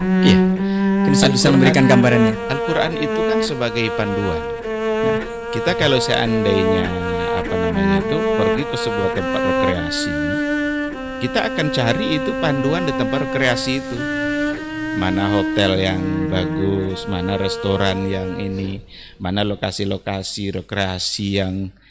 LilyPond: \new Staff \with { instrumentName = "cello" } { \time 4/4 \tempo 4 = 103 fis4 g4. fis8 g8 a8 | ais4 a4 ais2 | a4 ais4.~ ais16 a4 ais16~ | ais8. a8 g8 a4 ais4 c'16~ |
c'8. d'2 c'4~ c'16~ | c'1 | d'4 dis'2 dis4~ | dis4 ais2. | }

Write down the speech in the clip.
Iya. Mungkin Ustaz bisa memberikan gambarannya. Al-Qur'an itu kan sebagai panduan. Nah, kita kalau seandainya apa namanya itu pergi ke sebuah tempat rekreasi, kita akan cari itu panduan di tempat rekreasi itu mana hotel yang bagus, mana restoran yang ini, mana lokasi-lokasi rekreasi yang